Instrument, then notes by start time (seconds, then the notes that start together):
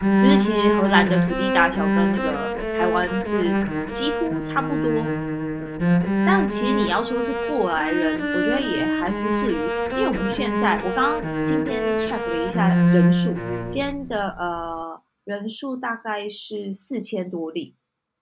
cello
0.01 G3
0.44 G#3
0.85 G3
1.08 F3
1.29 C4
1.75 G3
2.16 C4
2.34 A#3
2.60 A3
3.04 A#3
3.25 G#3
3.44 G3
3.66 D#3
3.88 A#3
4.30 D#3
5.80 F3
6.06 G3
6.48 G#3
6.90 A#3
7.77 D#4
8.19 D4
8.61 D#4
9.07 G#3
9.49 A#3
9.90 C4
10.16 A#3
10.36 G#3
10.80 A#3
11.22 D#3
11.68 A3
12.10 A#3
12.53 F3
13.35 A#2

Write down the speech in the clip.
就是其实荷兰的土地大小跟那个台湾是几乎差不多，嗯。但其实你要说是过来人，我觉得也还不至于，因为我们现在我刚刚今天 check 了一下人数。间的呃人数大概是四千多例，